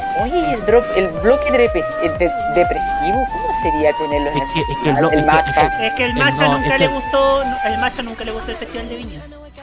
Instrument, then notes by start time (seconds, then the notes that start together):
flute
0.00 G5
0.29 F5
0.58 D#5
1.12 D5
1.64 D#5
2.21 F5
2.73 G5
3.29 A5
3.82 A#5
4.93 G5
6.00 A5
7.40 G5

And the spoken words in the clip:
Oye, el, drop, el bloque de- depresivo, ¿cómo sería tenerlo en el, que- es que el el es que- macha? Es que el no, nunca le que- gustó, el macha nunca le gustó el festival de Viña.